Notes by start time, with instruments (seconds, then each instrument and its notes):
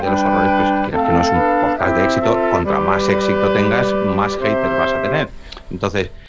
0.00 bassoon G3, clarinet D4, oboe B4, flute G5
0.89 bassoon A3, clarinet C4, oboe A4, flute F5
1.32 bassoon B3, clarinet D4
1.75 bassoon C4, oboe G4, flute E5
1.82 clarinet E4
2.20 clarinet F4, oboe A4
2.63 bassoon G3, clarinet G4, oboe B4, flute D5
4.37 bassoon C3, oboe C5, flute E5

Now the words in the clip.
de los Horrores, pues quieras que no es un podcast de éxito, contra más éxito tengas, más haters vas a tener. Entonces,